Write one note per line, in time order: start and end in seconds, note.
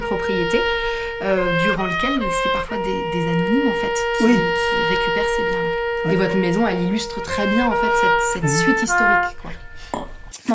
0.00 1.34 A#4
1.36 1.77 C5
1.77 2.20 D#5
2.20 2.65 C5
2.68 7.27 A#4
7.28 7.70 C5
7.70 8.37 A#4
8.42 8.86 A4
8.87 9.32 F4